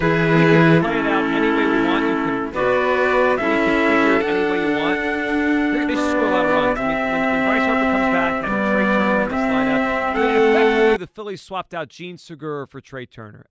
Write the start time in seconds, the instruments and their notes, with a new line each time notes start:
0.00 cello E3, clarinet E4, violin G#4, trumpet B4
0.81 cello A3, clarinet C#4, violin E4, trumpet A4
2.53 cello B3, clarinet F#4, violin B4, trumpet D5
3.36 cello C#4, clarinet E4, violin A4, trumpet E5
4.20 cello D4, clarinet D4, trumpet F#5
5.92 cello B3, violin G4, trumpet D5
6.75 cello C4, clarinet C4, trumpet E5
8.42 clarinet G3, cello B3, trumpet D5
9.30 clarinet C4, cello C4, trumpet E5
10.13 cello A3, violin A4, trumpet F#5